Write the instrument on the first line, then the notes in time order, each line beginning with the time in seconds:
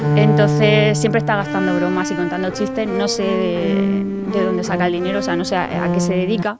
double bass
0.00 D3
1.43 D4
2.52 C4
2.85 A#3
3.20 A3
3.58 G3
4.30 A3
4.67 F3
4.98 C4
5.71 F3